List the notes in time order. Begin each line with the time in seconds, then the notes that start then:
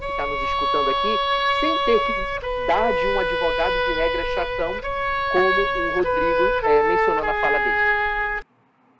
0.00 C#5
2.42 B4
4.82 C#5
6.03 B4
6.62 A4
7.22 G#4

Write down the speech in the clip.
que está nos escutando aqui, sem ter que dar de um advogado de regra chatão, como o Rodrigo é, mencionou na fala dele?